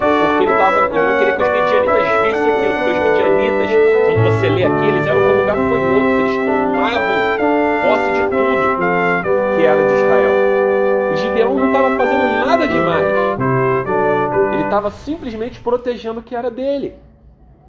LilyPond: <<
  \new Staff \with { instrumentName = "trumpet" } { \time 4/4 \tempo 4 = 130 d''4 e''4 fis''4 d''4 | e''4 fis''2 e''4~ | e''2 d''2 | e''2~ e''8 f''8 g''4 |
f''2 e''4 f''4 | d''1~ | d''4 e''4 g''4 e''4 | d''4 c''4 d''4 b'4 | }
  \new Staff \with { instrumentName = "horn" } { \time 4/4 a'4. b'8 cis''4 b'4~ | b'8 a'4. b'2 | a'4. g'8 fis'4 g'4~ | g'2. a'4~ |
a'4 g'2 a'4 | g'1~ | g'2.~ g'8 c''8 | b'4 g'4 a'4 g'4 | }
  \new Staff \with { instrumentName = "trombone" } { \time 4/4 fis'4 e'4 cis'4 fis'4 | e'4 d'2.~ | d'8 b8 cis'4 a4 b4 | c'2 d'4 e'4 |
d'2 c'2 | b1~ | b4 c'4 d'4 c'8 g'8~ | g'8 f'8 e'4 d'2 | }
  \new Staff \with { instrumentName = "tuba" } { \time 4/4 d'4 cis'4 ais4 b4 | cis'4 d'8 cis'8 b8 a8 g4 | a4 a,4 d4 g4 | c'2. cis'4 |
d'4 b4 c'4 f4 | g1~ | g4 c'4 b4 c'8 e8 | g4 c4 fis4 g4 | }
>>